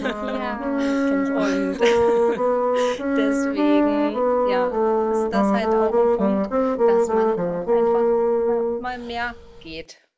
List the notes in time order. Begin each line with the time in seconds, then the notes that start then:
0.00 G#3
0.57 C#4
1.78 A#3
2.35 B3
2.98 C#4
3.55 D4
4.12 B3
4.70 A3
5.32 G3
5.60 A3
5.90 A#3
6.18 G3
6.49 C4
6.77 A#3
7.06 A3
7.36 F3
7.65 A#3